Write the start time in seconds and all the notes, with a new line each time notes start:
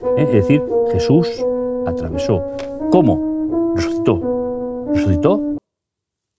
0.02 B3
0.69 A#3
1.37 B3
2.12 C#4
2.79 D#4
3.51 E4
4.21 B3
4.86 D4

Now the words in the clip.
¿eh? Es decir, Jesús atravesó. ¿Cómo? Resucitó. Resucitó